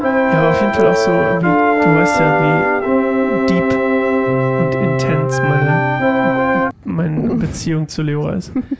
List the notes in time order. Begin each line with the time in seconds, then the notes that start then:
0.00 C4 E4 C5 G5
0.36 A#3
0.72 A3 C#5
1.42 D4 F4 A4 F5
1.76 D4
2.14 B3 G4
2.80 C4 E5
4.26 C3
5.30 G5
5.65 D4
5.99 C4 E4 C5
6.36 F4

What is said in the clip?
Ja, aber auf jeden Fall auch so irgendwie, du weißt ja, wie deep und intens meine, meine Beziehung zu Leora ist.